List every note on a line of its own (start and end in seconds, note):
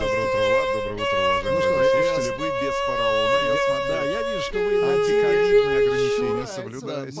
0.00 0.95 C5
0.98 1.43 C#5
1.43 2.38 C5
2.38 4.52 C#5
4.52 6.42 G#4